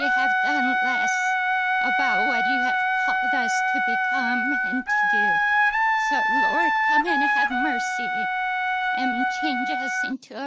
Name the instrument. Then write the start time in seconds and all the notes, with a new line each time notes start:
trumpet
0.00 F#5
4.86 G#5
5.71 A5
7.05 G#5
7.50 F#5